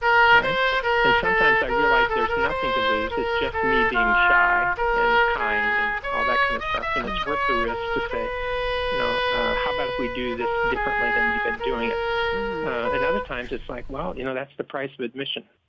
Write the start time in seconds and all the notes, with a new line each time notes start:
0.01 A#4
0.42 C5
0.83 A#4
1.23 A4
1.67 A#4
2.09 A4
2.29 A#4
2.48 C5
3.10 A#4
3.53 A4
3.93 F4
4.77 A#4
5.38 G#4
6.03 C#5
6.59 D#5
6.81 E5
7.06 D#5
7.25 C#5
7.67 A#4
8.09 B4
10.39 A#4
10.74 G#4
11.59 A#4
12.83 B4